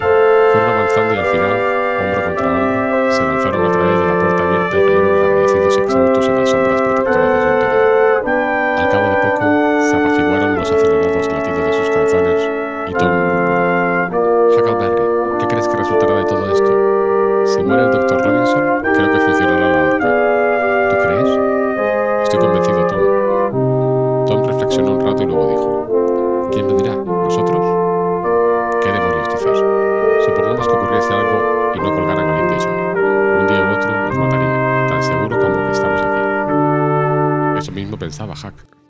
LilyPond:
<<
  \new Staff \with { instrumentName = "trumpet" } { \time 4/4 \tempo 4 = 51 f''2 e''4 d''4~ | d''4 e''4 fis''4 g''4 | fis''4 e''2 f''4 | d''2. f''4 |
g''4 f''4 dis''4 d''4 | c''1 | d''4 dis''4 d''4 c''4 | ais'4 c''4 ais'4 a'4 | }
  \new Staff \with { instrumentName = "horn" } { \time 4/4 c''4 d''4. c''4. | b'4 c''2 b'4 | a'1 | f'2 ais'4 c''4 |
ais'8 c''8 d''4. c''4 b'8 | g'2 f'8 g'8 a'4 | ais'2~ ais'8 a'8 g'4~ | g'2. fis'4 | }
  \new Staff \with { instrumentName = "trombone" } { \time 4/4 a'4 g'2 a'4 | g'2 a'4 d'4~ | d'4 cis'2 c'4 | ais4 d'4 g'4. f'8 |
g'4 gis'8 g'4 gis'4 g'16 f'16 | dis'4. d'8 c'4 f'4~ | f'4 g'4 f'4 dis'4 | d'4 dis'4 d'2 | }
  \new Staff \with { instrumentName = "tuba" } { \time 4/4 a4 b4 c'4 f4 | g4 c'4 b8 a8 b8 cis'8 | d'4 a2 f4 | ais4. a8 g4 c'8 d'8 |
dis'4 b4 c'8 gis8 f8 g8 | c4 c'8 ais8 a8 g8 f4 | ais4 g8 a8 ais4 dis8 f8 | g4 c4 g4 d4 | }
>>